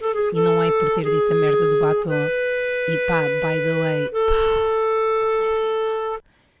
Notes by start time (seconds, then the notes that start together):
0.00 A4
0.13 G#4
0.33 A4
1.02 G#4
2.07 B4
4.12 A4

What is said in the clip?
E não é por ter dito a merda do batom. E pá, by the way, pá, não me levem a mal.